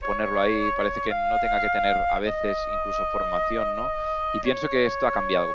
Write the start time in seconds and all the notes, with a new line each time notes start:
0.01 C#5
1.09 F5
2.24 D#5
4.44 C#5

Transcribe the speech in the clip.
ponerlo ahí, parece que no tenga que tener a veces incluso formación, ¿no? Y pienso que esto ha cambiado